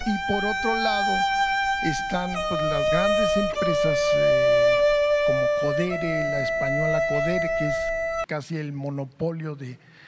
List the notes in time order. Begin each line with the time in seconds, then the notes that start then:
0.00 G5
2.34 D#5
3.55 D5
5.89 E5